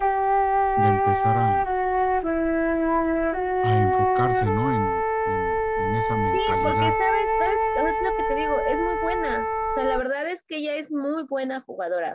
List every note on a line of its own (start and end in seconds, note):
0.00 1.64 G4
1.64 2.20 F#4
2.22 3.33 E4
3.33 4.44 F#4
4.44 10.00 A4